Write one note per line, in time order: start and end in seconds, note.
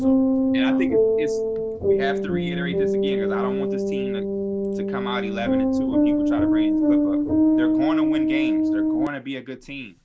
0.00 0.89 C4
0.89 1.80 A3
1.83 2.28 G3
2.28 2.71 F3
2.71 5.44 G3
5.45 5.90 C4
5.92 6.37 D4
6.38 6.81 D#4
6.81 7.26 D4
7.29 9.07 D#4